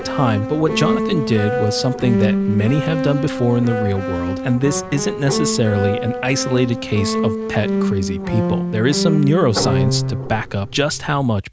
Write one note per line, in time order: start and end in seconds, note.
0.00 0.66 C4
0.68 1.33 A3
1.33 1.99 B3
2.00 2.65 G3
2.65 3.64 C4
3.64 3.96 B3
3.96 4.62 C4
4.63 4.95 F#3
4.95 5.28 G#3
5.30 5.63 A3
5.63 6.29 B3
6.29 6.95 C4
6.95 7.60 A3
7.60 8.25 G3
8.25 8.90 F3
8.90 9.56 G3
9.59 10.25 C3